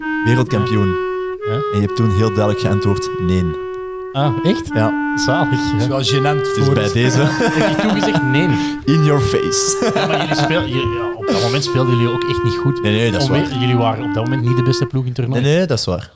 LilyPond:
\new Staff \with { instrumentName = "clarinet" } { \time 4/4 \tempo 4 = 129 dis'4 fis'2 gis'4 | fis'1~ | fis'4 e'4 d'2~ | d'4 g'2 dis'4~ |
dis'4 d'2 g'4~ | g'2 dis'4 f'4 | g'4 f'2. | dis'8 d'8 c'4 d'8 dis'8 f'4 | }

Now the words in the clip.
wereldkampioen? En je hebt toen heel duidelijk geantwoord, nee. Ah, echt? Ja, Zalig. Ja. Dat is wel gênant dus voor bij deze, Heb je toen gezegd nee? in your face. Ja, maar jullie speel, je- ja, op dat moment speelden jullie ook echt niet goed. Nee, nee, dat is Onwe- waar. Jullie waren op dat moment niet de beste ploeg in het toernooi. Nee, nee, dat is waar.